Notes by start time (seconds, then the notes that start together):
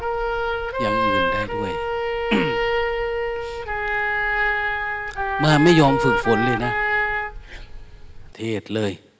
0.00 A#4
0.72 C5
1.47 A#4
3.66 G#4
5.15 G4
5.47 G#4
5.87 A#4
6.23 G4
6.60 G#4